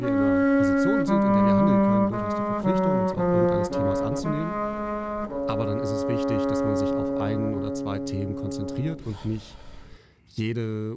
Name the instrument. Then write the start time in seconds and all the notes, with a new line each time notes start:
bassoon
0.00 C#4
1.06 G3
2.10 G#3
2.62 F#3
3.16 F3
3.68 C#3
4.22 G#3
5.28 C#3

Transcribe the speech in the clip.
wir in einer Position sind, in der wir handeln können, durchaus die Verpflichtung, uns auch irgendeines Themas anzunehmen. Aber dann ist es wichtig, dass man sich auf ein oder zwei Themen konzentriert und nicht jede